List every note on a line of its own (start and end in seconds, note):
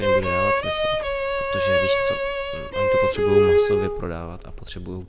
0.00 0.21 C5
0.23 0.62 C#5
0.62 1.02 D#5
1.02 2.71 C#5
2.72 3.14 C5
3.15 4.00 G#4